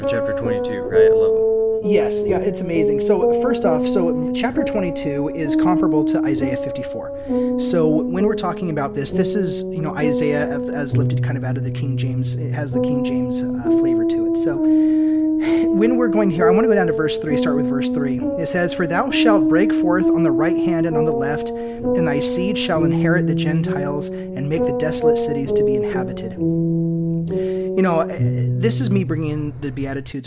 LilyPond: \new Staff \with { instrumentName = "tuba" } { \time 4/4 \tempo 4 = 66 cis'8 b8 a4 gis8 fis8 gis8 ais8 | b4 cis'4 dis'4 cis'4 | b4 gis4 fis4 b4 | b,2 b4 e'4 |
dis'4 e'4 a4 b4 | cis'4 dis'4 e'4 ais4 | b4 e4 fis4 b8 ais8 | gis8 fis8 e4 fis4 b,4 | }